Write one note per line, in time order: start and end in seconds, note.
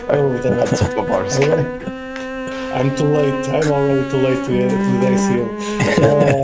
0.00 1.79 B3
1.83 3.62 C4
3.62 4.50 C#4
4.50 5.38 G3
5.38 6.27 G#3